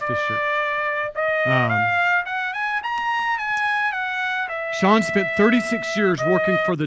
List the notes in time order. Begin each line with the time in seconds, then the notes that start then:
0.00 D5
1.15 D#5
1.68 F5
2.25 F#5
2.53 G#5
2.83 A#5
3.38 G#5
3.92 F#5
4.48 E5
6.17 D#5